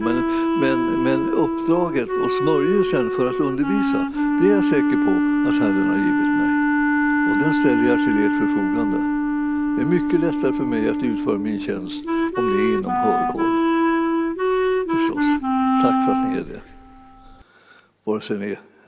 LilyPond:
\new Staff \with { instrumentName = "clarinet" } { \time 4/4 \tempo 4 = 117 e'1 | fis'2. cis'4 | d'1~ | d'1~ |
d'1~ | d'2.~ d'8 e'8 | fis'4 b4 e'2 | fis'4 e'8 d'8 c'2 | }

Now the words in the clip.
Men, men, men uppdraget och smörjelsen för att undervisa, det är jag säker på att Herren har givit mig. Och den ställer jag till ert förfogande. Det är mycket lättare för mig att utföra min tjänst om det är inom hörhåll. Förstås. Tack för att ni är det. Vare sig ni